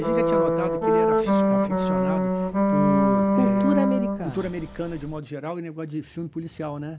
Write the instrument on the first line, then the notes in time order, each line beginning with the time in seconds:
bassoon
0.00 E3
0.80 A3
1.25 G3
1.68 F#3
2.52 G3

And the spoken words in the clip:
A gente já tinha notado que ele era afic- aficionado por eh, Cultura americana. cultura americana de modo geral e negócio de filme policial, né?